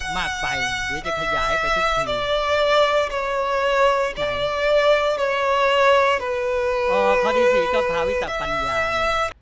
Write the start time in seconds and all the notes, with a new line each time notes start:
0.00 F#5
1.04 E5
2.06 D5
3.10 C#5
4.16 D5
5.17 C#5
6.19 B4
8.27 E5